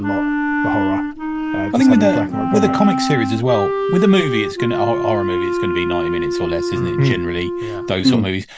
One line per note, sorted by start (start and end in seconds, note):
0.00 1.13 D4
1.16 1.72 D#4
1.75 2.28 D4
2.28 3.42 C4
3.44 4.54 G4
4.54 7.94 F4